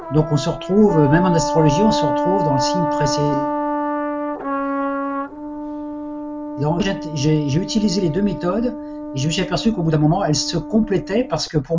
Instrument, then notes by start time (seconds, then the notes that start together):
trombone
0.00 E4
0.86 D4
4.41 C#4
5.29 D4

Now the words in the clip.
Donc on se retrouve, même en astrologie, on se retrouve dans le signe précédent. J'ai utilisé les deux méthodes et je me suis aperçu qu'au bout d'un moment, elles se complétaient parce que pour